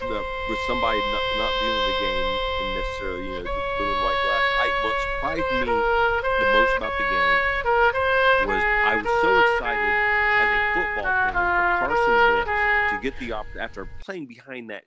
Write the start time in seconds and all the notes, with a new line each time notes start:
0.00 C5
3.44 C#5
5.37 C5
5.66 A#4
6.23 C5
6.82 C#5
7.64 A#4
7.93 C5
8.47 G#4
9.04 A#4
9.64 G#4
11.03 F#4
11.33 F4
11.89 A#4
12.46 G#4